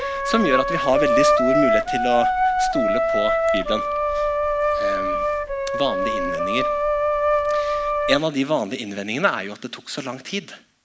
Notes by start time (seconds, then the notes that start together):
0.00 C#5
0.93 D5
1.37 E5
1.85 F#5
2.73 E5
3.64 D5
5.46 C#5
6.37 D5